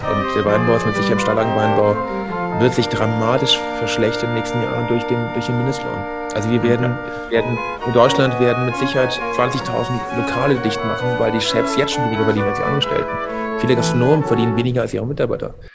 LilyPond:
<<
  \new Staff \with { instrumentName = "oboe" } { \time 4/4 \tempo 4 = 131 dis''4 d''2 c''4 | f''1~ | f''1~ | f''1 |
gis''4 ais''4 gis''2~ | gis''4 ais''4 gis''4 fis''4~ | fis''4 e''4 fis''4 d''4 | e''8 d''8 cis''4 b'4 a'4 | }
  \new Staff \with { instrumentName = "flute" } { \time 4/4 d''8 c''4. b'4 g'4 | c''8 ais'8 a'4 ais'2~ | ais'1~ | ais'1 |
b'4 ais'4 dis''4 cis''4~ | cis''2~ cis''8 b'8 cis''4 | b'4. a'4. b'4~ | b'4. a'4 gis'8 fis'4 | }
  \new Staff \with { instrumentName = "trombone" } { \time 4/4 dis'8 g'8 gis'4 g'8 f'8 dis'8 d'8 | c'4 f'8 dis'8 d'2~ | d'1~ | d'1 |
dis'8 f'8 fis'2 f'8 dis'8 | f'4 fis'4. f'8 fis'8 e'8 | d'4 e'4 d'8 e'8 fis'4 | e'2~ e'8 d'8 cis'4 | }
  \new Staff \with { instrumentName = "double bass" } { \time 4/4 c'4 f4 g4 c'8 ais8 | a8 g8 f4 ais2~ | ais1~ | ais1 |
gis4 dis'8 cis'8 b4 cis'8 b8 | ais8 gis8 fis4 cis'4 ais4 | b4 cis'4 d'8 cis'8 b8 a8 | gis4 a4 e4 fis4 | }
>>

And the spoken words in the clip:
Und der Weinbau ist mit Sicherheit im Stahlagenweinbau wird sich dramatisch verschlechtern in den nächsten Jahren durch den, durch den Mindestlohn. Also wir werden, okay. werden in Deutschland werden mit Sicherheit 20.000 Lokale dicht machen, weil die Chefs jetzt schon weniger verdienen als die Angestellten. Viele Gastronomen verdienen weniger als ihre Mitarbeiter.